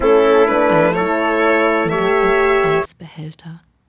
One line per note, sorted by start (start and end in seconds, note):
0.00 2.81 A3
0.00 0.46 C#4
0.00 0.94 E4
0.00 0.47 A4
0.46 0.93 D4
0.46 0.93 B4
0.93 1.90 E4
0.93 1.90 A4
0.93 1.88 C#5
1.88 2.85 G4
1.88 2.86 C#5
1.88 2.84 E5